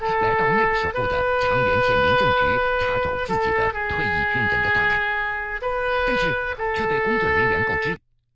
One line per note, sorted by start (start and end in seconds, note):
0.00 0.94 A4
0.94 3.28 B4
3.28 3.73 A4
3.73 5.60 G#4
5.61 6.55 B4
6.58 7.96 A4